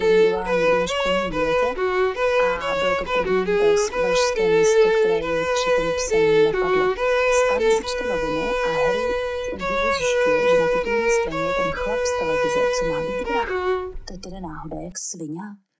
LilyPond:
\new Staff \with { instrumentName = "violin" } { \time 4/4 \tempo 4 = 138 a'4 b'4 cis''4 b'4 | fis'4 b'4 cis''4 b'8 fis'8 | gis'4 b'4 a'2 | b'2 a'4 fis'4 |
b'4. a'8 b'2~ | b'2 cis''4 b'4~ | b'4 ais'4 cis''4 b'4~ | b'2~ b'8 ais'8 fis'4 | }